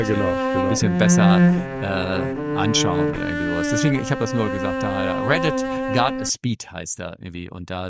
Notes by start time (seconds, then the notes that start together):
0.00 C4
0.81 F3
1.56 C3
2.35 D3
3.17 D4
3.93 C4